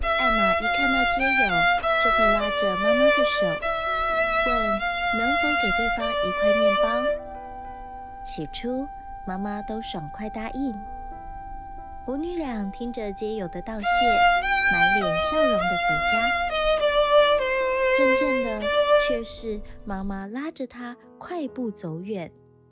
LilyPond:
\new Staff \with { instrumentName = "violin" } { \time 4/4 \tempo 4 = 100 e''4 f''4 g''8 f''8 e''4 | d''2 e''2 | f''2 d''2 | g''1~ |
g''1~ | g''2. f''4 | g''4 dis''4 f''4. dis''8 | d''4 c''2 d''4 | }